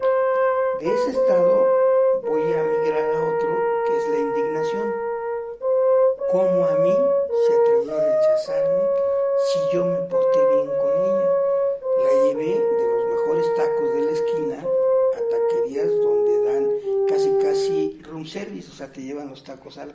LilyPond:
\new Staff \with { instrumentName = "horn" } { \time 4/4 \tempo 4 = 107 c''4. b'8 c''2 | ais'1~ | ais'2 c''4 cis''4~ | cis''4 ais'4 dis''4 cis''4~ |
cis''2 c''4 cis''4~ | cis''4 c''4 ais'2~ | ais'2 c''4 ais'4 | gis'2 g'2 | }